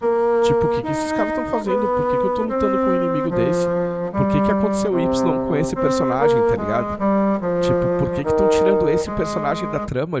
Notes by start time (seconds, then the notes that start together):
0.01 A#3
0.82 D#4
1.66 B3
2.48 C4
3.29 F3
4.12 G3
4.90 C3
5.74 C4
6.19 A#3
6.56 G#3
6.98 G3
7.40 F3
8.23 D#3
9.05 G#3